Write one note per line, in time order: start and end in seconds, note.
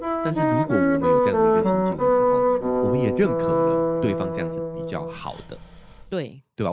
0.00 0.32 E4
0.35 0.67 D#4
0.68 1.00 C#4
1.00 1.31 B3
1.31 1.62 A3
1.62 1.94 F#3
1.97 2.59 B3
2.59 3.22 B2
3.22 5.13 E3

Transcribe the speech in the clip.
但是如果我们有这样的一个心境的时候，我们也认可了对方这样是比较好的，对对吧？